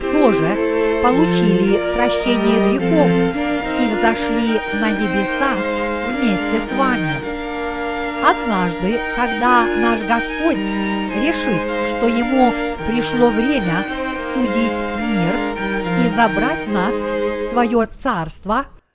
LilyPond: <<
  \new Staff \with { instrumentName = "violin" } { \time 4/4 \tempo 4 = 108 c''2. d''4 | dis''4 f''2. | g''2 f''2 | g''4 f''2. |
g''4 gis''4 g''8 gis''8 ais''4 | gis''4 f''2 g''4~ | g''2 f''2 | g''8 f''8 g''4 c''2 | }
  \new Staff \with { instrumentName = "violin" } { \time 4/4 g'4 a'2 ais'4~ | ais'4 a'4 ais'2~ | ais'4 c''2 ais'4~ | ais'1~ |
ais'1 | c''2 ais'2~ | ais'4 c''2 ais'4~ | ais'2 gis'2 | }
  \new Staff \with { instrumentName = "viola" } { \time 4/4 e'2 f'2 | g'4 c'4 d'8 dis'8 f'8 d'8 | dis'2. d'4 | dis'4 d'2. |
dis'4 f'4 dis'2~ | dis'2 d'4 dis'4~ | dis'2. d'4 | dis'1 | }
  \new Staff \with { instrumentName = "cello" } { \time 4/4 c'4 a4 f4 ais4 | g4 f4 ais8 c'8 d'8 ais8 | dis'8 d'8 c'8 ais8 gis4 ais8 gis8 | g8 dis8 ais2. |
dis'4 d'4 dis'4 g4 | gis2 ais4 dis4 | dis'8 d'8 c'8 ais8 gis4 ais8 gis8 | g8 f8 dis4 gis2 | }
>>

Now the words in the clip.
тоже получили прощение грехов и взошли на небеса вместе с вами. Однажды, когда наш Господь решит, что ему пришло время судить мир и забрать нас в свое царство,